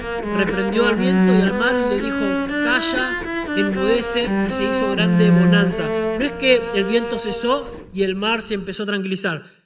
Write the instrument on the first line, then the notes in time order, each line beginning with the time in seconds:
cello
0.00 A#3
0.23 G#3
0.50 A#3
0.72 G#3
0.97 F#3
1.48 B3
2.00 C#4
2.49 D4
2.73 E4
2.98 F4
3.24 E4
3.46 D4
3.75 C4
3.99 A#3
4.26 G3
4.49 C4
4.96 F3
5.70 A3
6.22 A#3